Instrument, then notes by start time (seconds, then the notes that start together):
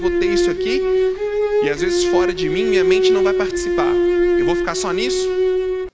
viola
0.00 F4
0.56 F#4
1.16 G#4
1.78 F4
2.35 F#4
3.50 F4
4.69 F#4